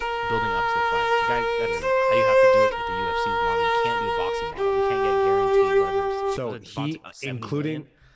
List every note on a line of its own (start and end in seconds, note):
0.00 1.81 A#4
1.81 2.71 C5
2.71 4.52 A#4
4.57 6.37 G4